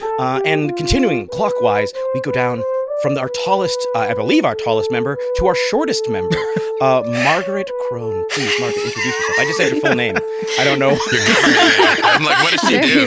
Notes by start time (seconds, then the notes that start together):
0.00 A4
0.32 G4
0.62 F4
1.28 B4
1.93 C5
2.25 B4
2.56 C5
2.87 D5
3.19 B4
4.49 A4
5.12 B4
5.73 A4
6.98 D5
7.37 C#5
7.67 B4
7.98 A4
8.30 G#4
8.95 A4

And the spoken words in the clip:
Uh, and continuing clockwise, we go down from our tallest, uh, I believe our tallest member, to our shortest member, uh, Margaret Krohn. Please, Margaret, introduce yourself. I just said your full name. I don't know. Your government name. I'm like, what does she Very, do?